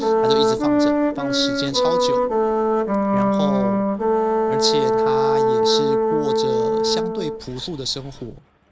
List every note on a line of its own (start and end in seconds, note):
0.00 0.57 A3
0.58 1.14 D4
1.15 1.71 C#4
1.72 2.28 B3
2.28 2.85 A3
2.86 3.98 G3
3.98 7.37 A3